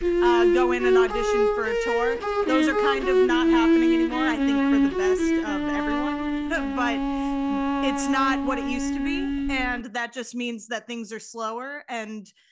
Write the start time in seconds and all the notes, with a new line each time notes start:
0.01 F4
0.79 F#4
1.09 G#4
1.64 A#4
2.21 G#4
2.46 D#4
2.71 G#4
3.02 F#4
3.28 E4
4.11 D#4
4.35 C#4
4.91 F#4
5.18 E4
5.45 D4
6.54 C#4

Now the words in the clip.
uh, go in and audition for a tour. Those are kind of not happening anymore, I think, for the best of everyone. but it's not what it used to be. And that just means that things are slower and